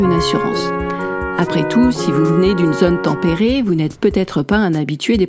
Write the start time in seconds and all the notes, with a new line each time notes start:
0.00 C#3 F4 G#4 C#5
0.51 F3 C#4
0.97 F#3 F#4 A#4
1.45 D#3 D#4 B4
1.94 F3 C#4 G#4
2.41 F#3 F#4 A#4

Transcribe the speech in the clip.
une assurance. Après tout, si vous venez d'une zone tempérée, vous n'êtes peut-être pas un habitué des